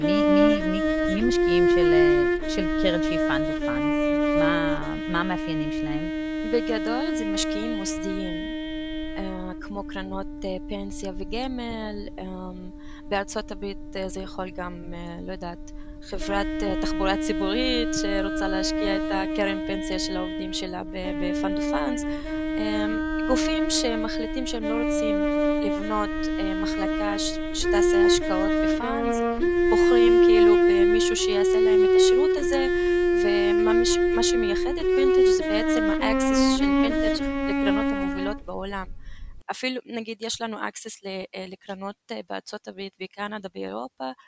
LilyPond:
\new Staff \with { instrumentName = "viola" } { \time 4/4 \tempo 4 = 50 d'8 dis'8 f'4 dis'4 d'4 | dis'1 | d'1~ | d'4. dis'2~ dis'8~ |
dis'4. d'4 dis'4.~ | dis'8 d'4 dis'4. f'8 dis'8 | ais8 f'4. fis'4 f'4~ | f'4 fis'8 dis'8 c'8 cis'16 dis'16 cis'4 | }